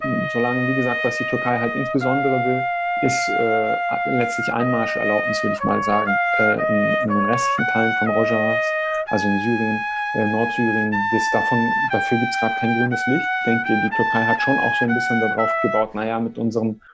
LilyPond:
\new Staff \with { instrumentName = "trumpet" } { \time 4/4 \tempo 4 = 121 dis''1 | f''1~ | f''4~ f''16 dis''2 cis''8.~ | cis''16 f''4 dis''4 cis''4 fis''8.~ |
fis''16 dis''2 gis''4.~ gis''16~ | gis''2 a''2 | g''2 fis''4. g''8 | a''4 gis''4 fis''4 e''4 | }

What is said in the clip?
solange, wie gesagt, was die Türkei halt insbesondere will, ist äh, letztlich Einmarscherlaubnis, würde ich mal sagen, äh, in, in, den restlichen Teilen von Rojavas, also in Syrien, äh, Nordsyrien. Das davon, dafür gibt es gerade kein grünes Licht. Ich denke, die Türkei hat schon auch so ein bisschen darauf gebaut, naja, mit unserem